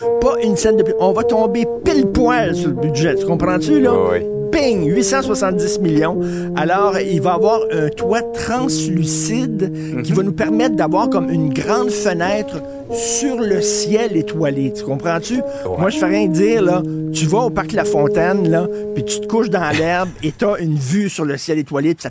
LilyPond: \new Staff \with { instrumentName = "tuba" } { \time 4/4 \tempo 4 = 98 ais4 a4 ais4 g8 dis8 | f8 ais8 g8 dis8 gis4. ais16 gis16 | g8 c'8 gis4 f4 g4 | a4 ais4 dis2~ |
dis4 dis'4 c'4 gis4 | cis'4 ais4 gis2~ | gis4 cis'4 dis'4 dis4~ | dis4 gis2. | }